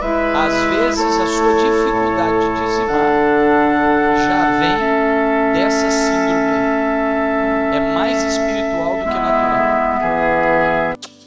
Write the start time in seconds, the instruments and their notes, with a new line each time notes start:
0.00 bassoon G#3, clarinet E4, oboe B4, flute E5
0.96 bassoon A3, oboe A4, flute C#5
1.90 bassoon A2
2.87 bassoon D3, clarinet D4, flute F#5
4.77 bassoon A3, clarinet C#4, flute E5
9.04 bassoon G#3, clarinet B3, oboe E4
10.00 bassoon E3, oboe G#4